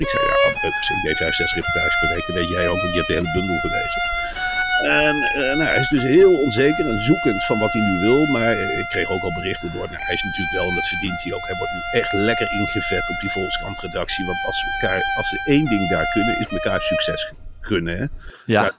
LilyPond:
\new Staff \with { instrumentName = "violin" } { \time 4/4 \tempo 4 = 111 cis''4 gis''4 fis''4 f''4 | dis''2 f''2 | fis''4 gis''4 fis''4 f''4~ | f''1~ |
f''2~ f''8 g''4.~ | g''8 f''2.~ f''8~ | f''2 g''2~ | g''4 f''4. dis''4. | }